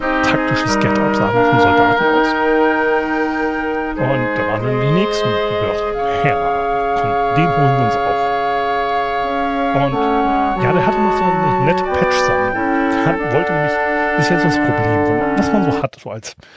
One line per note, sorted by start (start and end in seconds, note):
0.00 0.64 C4
0.00 1.30 D#4
0.00 0.34 G4
0.00 1.30 D#5
0.36 0.67 G#4
0.66 1.32 G3
0.66 3.95 A#4
1.32 1.97 A#3
1.32 1.97 D4
1.32 1.97 F5
1.97 3.95 D#3
1.97 4.59 D#4
1.97 3.95 G5
3.95 5.94 G#3
3.95 4.60 G#4
3.95 4.61 C5
4.59 9.87 G#4
4.59 5.92 C5
4.59 5.93 D#5
5.93 9.23 C#3
5.93 11.84 C#5
5.93 9.89 F5
9.23 9.89 C#4
9.89 10.23 A3
9.89 10.55 C#4
9.89 10.55 F#5
10.23 10.55 G#3
10.55 10.88 F#3
10.55 12.52 F#4
10.55 11.86 A5
10.88 11.21 G#3
11.21 11.87 F#3
11.84 12.54 B3
11.84 12.50 D5
11.84 13.17 G5
12.52 13.17 C#4
12.52 13.18 E4
12.52 15.82 A4
13.17 14.49 D4
13.17 15.16 D4
13.17 15.82 F#5
14.51 15.82 D3
15.16 15.82 C#4